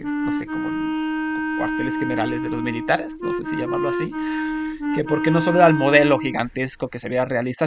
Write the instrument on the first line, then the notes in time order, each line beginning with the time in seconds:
clarinet
0.00 D4
0.44 D#4
3.19 F4
3.41 D#4
3.64 F4
4.08 D#4
4.77 D4
5.03 D#4